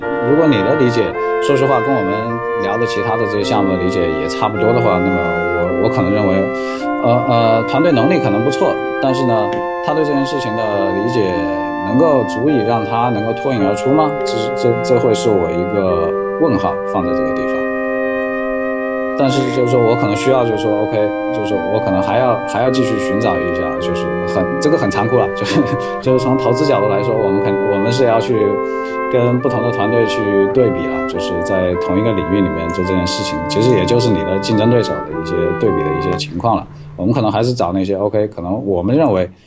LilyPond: <<
  \new Staff \with { instrumentName = "trumpet" } { \time 4/4 \tempo 4 = 53 ais'4 c''4 d''4 e''4 | f''4 e''4 f''4 g''4 | a''2. g''4 | f''2 d''4 dis''4~ |
dis''4 f''4 g''2 | dis''4 d''2 c''4 | b'4 c''4 d''4 e''8 d''8 | c''2 b'8 a'8 b'8 c''8 | }
  \new Staff \with { instrumentName = "horn" } { \time 4/4 f'2 ais'2 | c''2~ c''8 b'8 c''4~ | c''2 d''2 | c''2 b'4 c''4~ |
c''4 ais'4. c''8 d''4 | c''2 b'4 g'4~ | g'4. fis'8 g'2 | a'2. g'4 | }
  \new Staff \with { instrumentName = "trombone" } { \time 4/4 d'4 f'2 g'4 | gis'4 g'4 f'4 g'4 | f'2. g'4 | gis'2 g'2~ |
g'4 f'4 dis'4 d'4 | g'4 gis'4 g'8 f'8 dis'4 | d'4 c'4 d'4 c'8 d'8 | e'4 d'2 g'8 fis'8 | }
  \new Staff \with { instrumentName = "tuba" } { \time 4/4 ais4 a4 ais4 c'4 | f4 c'4 d'4 e'4 | f'4. e'8 d'8 c'8 ais4 | gis8 g8 f4 g4 c'4~ |
c'4 d'4 dis'4 b4 | c'4 f4 g4 c4 | g4 a4 b4 c'8 b8 | a8 g8 fis8 d8 g8 fis8 e8 d8 | }
>>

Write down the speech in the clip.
如果你的理解，说实话，跟我们聊的其他的这些项目的理解也差不多的话，那么我我可能认为，呃呃，团队能力可能不错，但是呢，他对这件事情的理解能够足以让他能够脱颖而出吗？这这这会是我一个问号放在这个地方。但是就是说我可能需要，就是说 OK，就是我可能还要还要继续寻找一下，就是很这个很残酷了， 就是 就是从投资角度来说，我们肯我们是要去跟不同的团队去对比了，就是在同一个领域里面做这件事情，其实也就是你的竞争对手的一些对比的一些情况了。我们可能还是找那些 OK，可能我们认为